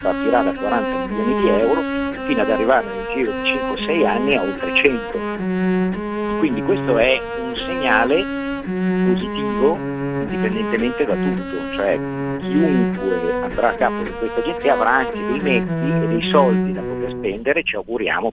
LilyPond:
\new Staff \with { instrumentName = "cello" } { \time 4/4 \tempo 4 = 111 cis'4 c'4 gis4 cis'4 | c'4 ais4 c'4 gis4 | cis'8 c'8 ais8 gis8 fis4 gis4 | cis4 ais4 c'4 cis'4 |
fis4 gis4 cis4 fis8 gis8 | ais8 fis8 cis'4 cis4 fis4 | b4 ais8 gis8 ais4 b8 ais8 | gis8 fis8 e4 fis4 b,4 | }